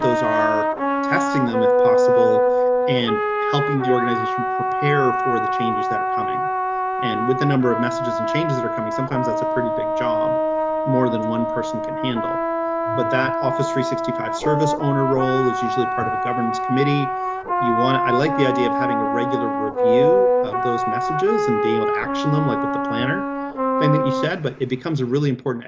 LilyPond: \new Staff \with { instrumentName = "trombone" } { \time 4/4 \tempo 4 = 79 dis'4 cis'4 b2 | gis'4 fis'2.~ | fis'2 e'2 | dis'1 |
e'2. d'8 e'8 | fis'2. f'4 | cis'2 b4 fis'4 | gis'4 cis'2 c'4 | }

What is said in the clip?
those are, testing them if possible, and helping the organization prepare for the changes that are coming. And with the number of messages and changes that are coming, sometimes that's a pretty big job, more than one person can handle. But that Office 365 service owner role is usually part of a governance committee. You want I like the idea of having a regular review of those messages and being able to action them like with the planner thing that you said, but it becomes a really important